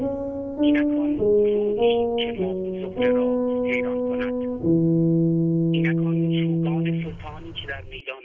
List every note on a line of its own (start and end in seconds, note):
0.00 0.57 C#4
0.57 1.16 D4
1.18 1.77 G#3
1.77 2.36 A#3
2.36 2.96 F#3
2.96 4.60 B3
4.63 7.00 E3